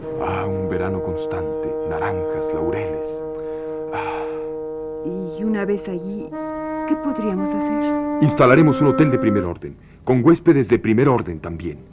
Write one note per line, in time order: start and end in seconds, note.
0.00 6.30 D#3
6.30 7.34 D#4
7.34 8.40 D4
8.43 9.46 C4